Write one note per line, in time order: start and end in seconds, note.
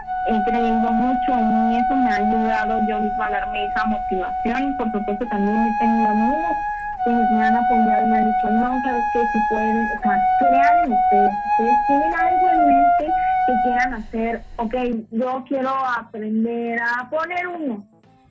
0.00 5.22 F#5
5.23 6.95 G#5
6.95 8.69 F#5
8.69 9.99 G#5
10.00 10.42 F#5
10.42 10.86 F5
10.89 11.27 F#5
11.27 12.14 G#5
12.16 12.58 F#5
12.58 13.01 F5
13.05 13.92 F#5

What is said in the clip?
he creído mucho en mí, eso me ha ayudado yo misma a darme esa motivación y por supuesto también he tenido amigos que me han apoyado y me han dicho, no, sabes que si pueden, o sea, crean en ustedes, ustedes tienen algo en mente que quieran hacer, ok, yo quiero aprender a poner uno,